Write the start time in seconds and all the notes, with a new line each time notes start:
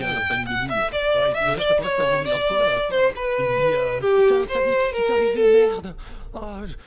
0.00 G5
0.46 F#5
0.68 E5
0.92 D5
1.34 E5
1.58 D5
1.83 C#5
2.25 D5
2.90 C5
3.15 B4
4.00 G4
4.48 C5
4.92 A#4
5.36 A4